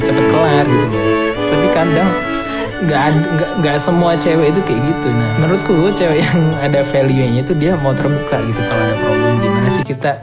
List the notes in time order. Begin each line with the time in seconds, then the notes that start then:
0.00 A3 C#4 E4 A4
0.44 D3 D4 F#4
0.66 G#4 B4
0.88 A3 E4 A4 C#5
1.34 B3 D4 G#4 D5
1.78 A3 C#4 A4 E5
2.01 B3 D4
2.22 C#4 E4
2.45 A3 C#4
2.69 D4 F#5
3.56 D3
7.60 D4
8.06 A4 D5
8.29 C#4
8.51 B3 D4 G5
8.74 E4
8.94 D4 F#4 A5
9.36 G3 G4 B5
9.60 F#4 A5